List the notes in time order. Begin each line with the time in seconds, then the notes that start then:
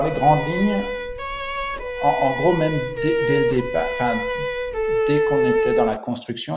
0.01 B4
1.18 C#5
1.79 B4
2.96 A#4
3.57 B4
4.73 A4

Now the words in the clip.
les grandes lignes, en, gros, même dès, le départ, enfin, dès qu'on était dans la construction,